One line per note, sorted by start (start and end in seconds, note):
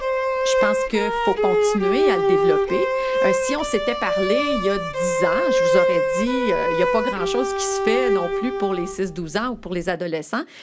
0.00 0.90 C5
0.93 1.36 A#4
1.36 1.80 G#4
1.80 2.67 G4
2.67 3.57 C5
3.59 4.93 D5
4.93 6.26 C5
6.26 7.15 B4
7.17 8.96 G4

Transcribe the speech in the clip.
je pense qu'il faut continuer à le développer. Euh, si on s'était parlé il y a 10 ans, je vous aurais dit, euh, il n'y a pas grand-chose qui se fait non plus pour les 6-12 ans ou pour les adolescents.